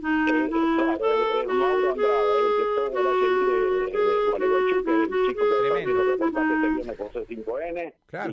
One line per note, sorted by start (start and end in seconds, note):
0.00 0.48 D#4
0.48 0.97 E4
0.99 1.45 A4
1.45 1.93 F#4
1.94 2.91 G#4
2.92 3.89 F#4
3.90 4.36 G#4
4.36 4.83 F#4
4.83 5.07 E4
5.08 5.32 F#4
5.34 5.81 G#4
5.81 6.18 F#4
6.18 6.30 E4
6.31 6.80 D#4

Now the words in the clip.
eh, claro, es, es Mauro Andrada, es el director de Araya Vil de, de, Gualeguaychú, que es el chico que Tremendo. haciendo reportaje este viernes por C5N, Claro.